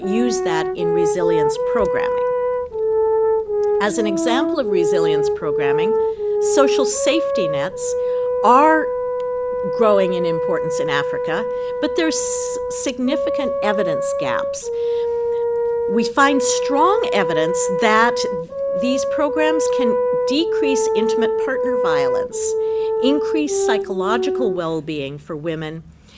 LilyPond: \new Staff \with { instrumentName = "horn" } { \time 4/4 \tempo 4 = 78 fis'4 gis'8 a'8 b'4. a'8~ | a'8 gis'8 e'4 gis'4 a'4 | gis'4 cis''4 b'2~ | b'1~ |
b'4 cis''2 ais'4~ | ais'4 b'2. | cis''4 b'4. a'4. | b'4 a'4. g'8 fis'4 | }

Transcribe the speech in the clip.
use that in resilience programming. As an example of resilience programming, social safety nets are growing in importance in Africa, but there's significant evidence gaps. We find strong evidence that these programs can decrease intimate partner violence increase psychological well being for women,